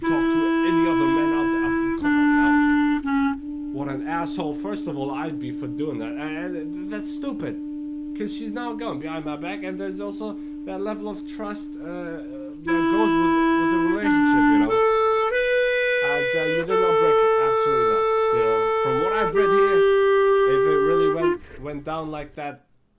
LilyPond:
\new Staff \with { instrumentName = "clarinet" } { \time 4/4 \tempo 4 = 90 e'2. d'4~ | d'8 cis'8 d'2.~ | d'1~ | d'1~ |
d'2. e'4~ | e'4 d'4 a'4 b'4~ | b'4 a'2.~ | a'4 g'2~ g'8. f'16 | }